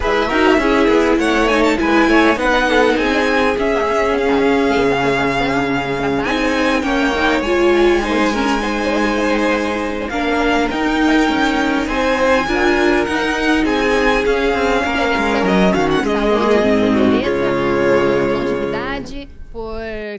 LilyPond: <<
  \new Staff \with { instrumentName = "violin" } { \time 4/4 \tempo 4 = 101 e''2 fis''8 gis''16 a''16 gis''4 | fis''4 gis''4 e''4 f''4~ | f''2~ f''8 gis''4 g''8~ | g''8 gis''2.~ gis''8~ |
gis''4 f''4 g''2 | gis''2 fis''4 gis''4 | f''2 dis''8 f''16 fis''16 dis''4~ | dis''4 cis''2. | }
  \new Staff \with { instrumentName = "violin" } { \time 4/4 b'8 ais'8 gis'4 cis''4 b'8 cis''8 | b'8 a'8 gis'2.~ | gis'2.~ gis'8 cis''8~ | cis''4. c''8 ais'8 c''4.~ |
c''4 ais'2. | c''4 ais'2 gis'4~ | gis'4 ais'4. fis'8 gis'4~ | gis'8 fis'8 f'2. | }
  \new Staff \with { instrumentName = "viola" } { \time 4/4 gis'8 fis'8 e'4. dis'8 e'4 | dis'2 cis'2~ | cis'2~ cis'8 dis'4 cis'8 | dis'8 f'4 dis'8 cis'8 dis'4.~ |
dis'4 d'4 dis'2~ | dis'4 f'4 dis'2 | cis'2.~ cis'8 ais8 | c'4 gis2. | }
  \new Staff \with { instrumentName = "cello" } { \time 4/4 e'8 dis'8 cis'8 b8 a4 gis8 a8 | b4 c'4 cis'2 | cis2~ cis8 c'4 ais8~ | ais8 gis2.~ gis8~ |
gis4 ais4 dis'4 cis'4 | c'4 d'4 dis'4 c'4 | cis'8 c'8 ais8 gis8 fis8 dis8 gis4 | gis,4 cis2. | }
>>